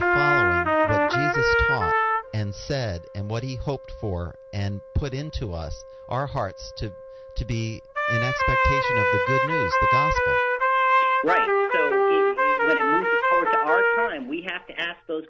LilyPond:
\new Staff \with { instrumentName = "trumpet" } { \time 4/4 \tempo 4 = 136 f'4. dis'8 d'8 f'8 ais'4 | a'4 c''2.~ | c''1~ | c''1~ |
c''2 d''4 c''4 | b'4 c''8 b'8 c''4 b'4 | c''4. a'8 g'8 b'8 g'4 | c''8 ais'8 a'8 ais'8 c''8 a'8 ais'4 | }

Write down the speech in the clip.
following what Jesus taught and said and what he hoped for and put into us, our hearts, to, to be in expectation of the good news, the gospel? Right. So it, it, when it moves forward to our time, we have to ask those